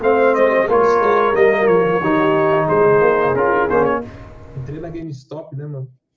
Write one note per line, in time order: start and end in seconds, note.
0.00 0.67 A3
0.00 0.67 C4
0.00 0.68 C5
0.00 0.34 F5
0.34 0.67 D#5
0.68 0.99 A#3
0.68 1.34 F4
0.68 2.01 A#4
0.68 1.35 C#5
0.99 1.33 G#3
1.34 1.67 G3
1.34 2.00 A#3
1.34 1.67 D#5
1.67 2.00 F3
1.67 2.67 C#5
2.00 2.67 D#3
2.00 3.37 D#4
2.00 2.65 G4
2.65 3.00 G#3
2.65 3.98 G#4
2.65 3.35 C5
3.00 3.34 A#3
3.34 3.68 C#4
3.34 3.69 F4
3.34 3.69 A#4
3.69 4.03 A#3
3.69 4.02 C#4
3.69 3.84 C5
3.84 4.01 C#5